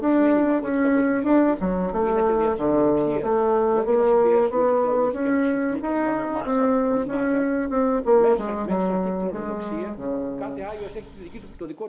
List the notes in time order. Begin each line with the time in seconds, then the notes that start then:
0.00 D4
0.62 C#4
1.23 D4
1.60 F#3
1.92 A3
2.57 D3
3.22 A3
3.85 A#3
4.50 B3
5.12 C#4
5.82 D#4
6.45 C4
7.06 C#4
7.69 C4
8.05 A#3
8.37 G#3
8.68 F#3
9.32 G#3
9.96 C#3